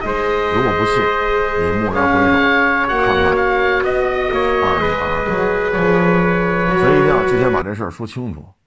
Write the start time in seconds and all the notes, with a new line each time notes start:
0.00 G#3 G#4 C5 D#5
1.94 C#4 C#5 F5
2.87 A#3 F#4 F#5
3.36 F5
3.82 B3 D#5
4.31 A#3 C#5
4.76 G#3 G#4 B4
5.29 F#3
5.72 F3 C#5
6.69 F#3 F#4